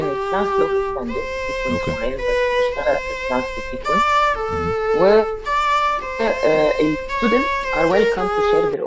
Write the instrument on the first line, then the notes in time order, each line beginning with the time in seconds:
viola
0.00 G4
1.08 C5
2.18 B4
2.72 C5
3.84 D5
4.34 A4
5.45 D5
6.01 C5
7.09 C#5
7.64 C5
7.92 A#4
8.17 G#4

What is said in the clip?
إن ال class له standard sequence معين. بشتغل في ال class ب sequence. و ال students are welcome to share their